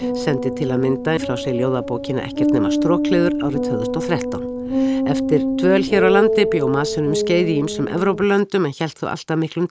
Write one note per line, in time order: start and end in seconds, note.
0.00 1.18 B3
1.18 2.35 C#4
2.35 3.53 D4
3.53 4.70 B3
4.70 5.87 C4
5.89 7.05 A3
7.05 8.23 G#3